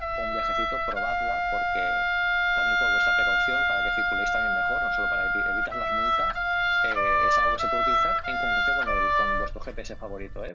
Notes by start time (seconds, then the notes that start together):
0.00 E5
0.95 F5
5.70 E5
6.34 F5
6.95 D5
7.58 E5
8.23 F5
8.85 D5